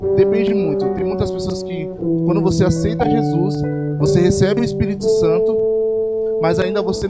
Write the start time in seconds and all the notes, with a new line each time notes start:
0.00 G3
0.98 F#3
2.00 E3
2.99 D3
4.00 G3
5.02 A3